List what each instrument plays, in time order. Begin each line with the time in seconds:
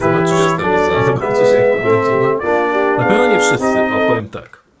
0.00 tuba E3, trombone E4, horn G4, trumpet B4
0.30 trumpet C#5
0.58 tuba F#3, trombone D4, horn A4, trumpet D5
0.92 trombone C#4
1.19 tuba G#3, trombone B3, horn B4, trumpet E5
1.81 tuba A3, trombone C4, horn A4
2.08 horn G4
2.39 tuba A#3, trombone D4, horn F4, trumpet D5
2.70 horn G4
3.00 tuba B3, horn G#4, trumpet F5
3.58 tuba C4, trombone D#4, horn G4, trumpet D#5
3.91 horn A4